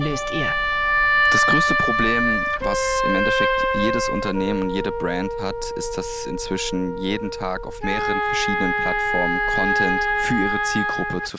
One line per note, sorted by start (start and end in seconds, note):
0.00 2.59 D5
2.60 4.33 C5
4.33 7.81 A#4
7.81 11.28 G#4